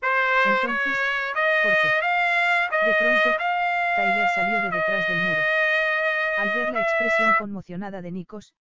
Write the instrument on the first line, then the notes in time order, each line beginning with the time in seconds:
trumpet
0.02 C5
0.67 C#5
1.35 D#5
2.01 F5
2.71 D#5
3.38 F5
4.71 D#5
6.74 E5